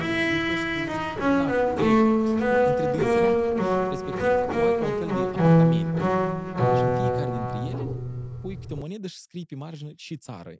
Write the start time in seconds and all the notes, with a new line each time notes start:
0.00 E4
0.87 D#4
1.19 C#4
1.48 B3
1.80 A3
2.39 B3
3.01 A#3
3.58 F#3
4.19 B3
4.52 A#3
4.81 G#3
5.09 F#3
5.38 E3
6.00 F#3
6.59 B2